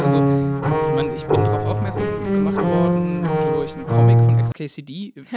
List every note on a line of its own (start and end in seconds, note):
0.00 0.65 C#3
0.66 1.30 D#3
1.32 1.96 G#2
1.98 2.25 G#3
2.25 2.57 G3
2.61 3.25 F3
3.25 3.89 D#3
3.89 4.52 A#2